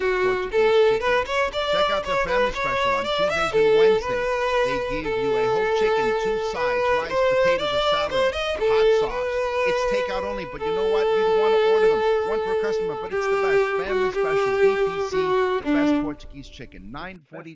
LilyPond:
\new Staff \with { instrumentName = "violin" } { \time 4/4 \tempo 4 = 119 fis'4 a'4 b'8 cis''8 d''4 | cis''8 b'8 cis''4 d''8 e''8 a'4 | b'2 a'2~ | a'4 b'4 c''4 d''4 |
c''8 dis''8 a'4 b'2~ | b'4 a'2.~ | a'2 g'4. fis'8 | g'2 fis'4 d'4 | }